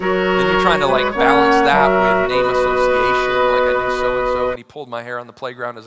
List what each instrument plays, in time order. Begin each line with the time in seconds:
0.00 bassoon F#3, clarinet F#4, oboe A#4, flute C#5
0.87 bassoon G#3, oboe B4
1.11 bassoon A#3, clarinet C#4, oboe C#5, flute F#5
1.71 bassoon F#3, clarinet F#4, oboe A#4, flute E5
2.29 bassoon B3, oboe B4, flute D#5